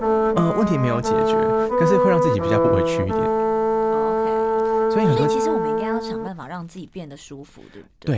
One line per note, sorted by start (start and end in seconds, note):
0.00 0.33 A3
0.33 1.01 G#3
1.02 1.68 A3
1.68 2.36 B3
2.37 3.05 E3
3.07 6.28 A3